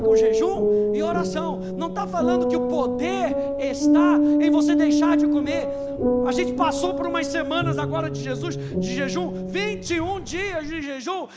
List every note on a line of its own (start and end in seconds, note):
0.00 0.55 A3
0.56 1.10 G#3
1.13 2.18 F#3
2.18 3.26 B3
3.26 3.79 C#4
3.79 5.43 D4
5.44 5.99 C#4
6.01 6.56 B3
6.57 7.60 C#4
7.60 8.69 C#3
8.73 9.82 F#3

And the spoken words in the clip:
com jejum e oração. Não está falando que o poder está em você deixar de comer. A gente passou por umas semanas agora de Jesus, de jejum, 21 dias de jejum,